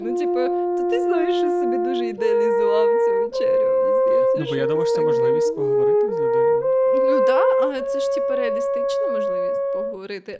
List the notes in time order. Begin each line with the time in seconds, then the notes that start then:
0.00 F4
2.18 A#4
3.31 C5
4.45 A#4
5.56 G#4
6.08 A#4
6.61 C5
7.75 C#5